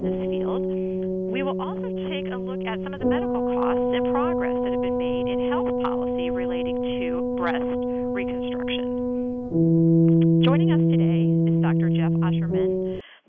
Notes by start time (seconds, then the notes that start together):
0.00 F#3
3.02 B3
9.50 E3
12.49 F#3